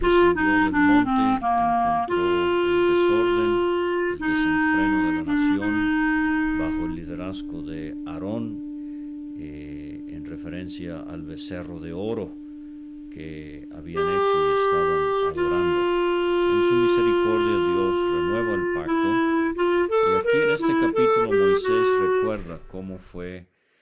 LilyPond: \new Staff \with { instrumentName = "clarinet" } { \time 4/4 \tempo 4 = 86 f'8 dis'8 d'8 c'8 ais4 f'4~ | f'2 dis'4. d'8 | dis'2 d'2~ | d'1~ |
d'1 | g'2 f'2~ | f'2. e'4 | f'8 a'8 ais'8 e'8 a'8 g'8 fis'4 | }